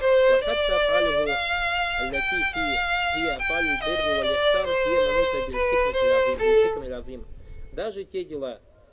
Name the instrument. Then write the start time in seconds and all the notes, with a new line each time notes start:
violin
0.00 C5
0.41 D5
1.26 F5
2.13 G5
2.53 F5
3.38 G5
3.81 D#5
4.23 D5
4.64 C5
5.53 B4
5.92 C5
6.38 A4